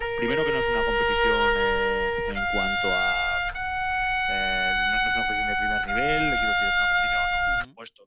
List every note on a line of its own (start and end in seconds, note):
0.00 2.34 A#4
2.34 3.52 F5
3.54 5.87 F#5
5.87 7.64 F5